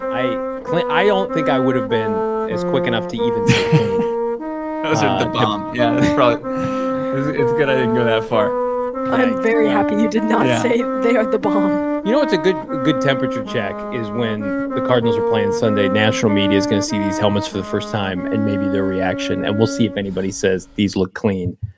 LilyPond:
\new Staff \with { instrumentName = "bassoon" } { \time 4/4 \tempo 4 = 96 c'4 b4 c'4 a4 | f4 ais2 dis'4~ | dis'4~ dis'16 d'4 c'4. ais16~ | ais16 a4 b4 c'4 d'8.~ |
d'16 dis'4 c'4 d'4 dis'8.~ | dis'16 c'4~ c'16 gis4. cis'8 c'8 | ais4 c'4 d'4 dis'4 | gis4 cis'2. | }